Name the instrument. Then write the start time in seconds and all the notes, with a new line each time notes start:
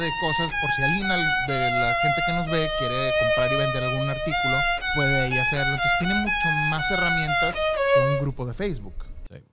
violin
0.00 A#5
0.51 G#5
1.01 F#5
1.48 F5
2.46 D#5
4.30 F5
4.80 F#5
5.30 G#5
5.56 F#5
5.78 F5
6.03 F#5
6.26 G#5
6.78 F#5
7.27 F5
7.54 D#5
7.76 C#5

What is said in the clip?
de cosas por si alguien al- de la gente que nos ve quiere comprar y vender algún artículo, puede ahí hacerlo. Entonces tiene mucho más herramientas que un grupo de Facebook Sí.